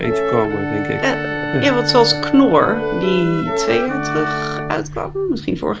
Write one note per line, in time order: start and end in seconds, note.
0.00 0.44 A3
0.00 0.44 C#4
0.00 2.56 A4
0.00 0.46 E5
0.44 2.10 D3
0.44 3.41 D4
0.44 3.02 F#5
2.10 2.32 D4
2.34 2.56 C#4
2.56 2.78 B3
2.56 3.45 B4
2.78 3.00 A3
3.00 3.44 G3
3.00 3.88 E5
3.41 3.85 C#4
3.41 3.67 A4
3.48 3.86 A3
3.67 3.88 G4
3.86 4.75 D3
3.86 4.77 A3
3.86 4.76 F#4
3.86 4.77 D5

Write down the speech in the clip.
eentje komen, denk ik. Ja, Ja. ja, want zoals Knor, die twee jaar terug uitkwam, misschien vorig